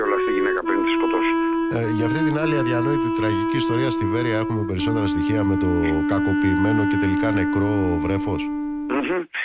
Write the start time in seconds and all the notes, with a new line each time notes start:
0.00 F#4
0.61 E4
1.78 D#4
2.37 E4
4.75 D4